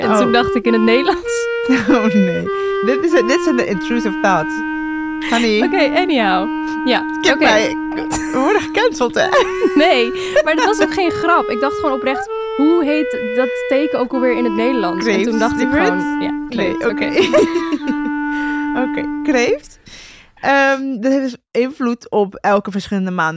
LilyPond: \new Staff \with { instrumentName = "clarinet" } { \time 4/4 \tempo 4 = 98 g'4 f'4 ais'4 b'4 | g'4 f'4 dis'2~ | dis'4 d'4 dis'2~ | dis'2. fis'4~ |
fis'4 dis'4 gis'2 | a'4 b'2 e'4~ | e'4 d'2 e'8 d'8 | e'4 d'2. | }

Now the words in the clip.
En Oh. toen dacht ik in het Nederlands. Oh nee. Dit, is, dit zijn de intrusive thoughts. Honey, Oké, anyhow. Ja, kijk oké. mij. We worden gecanceld hè? Nee, maar het was ook geen grap. Ik dacht gewoon oprecht, hoe heet dat teken ook alweer in het Nederlands? en Kreeft, toen dacht ik gewoon, ja, Nee, oké. oké. Oké, kreeft. Ehm, dat heeft dus invloed op elke verschillende maan.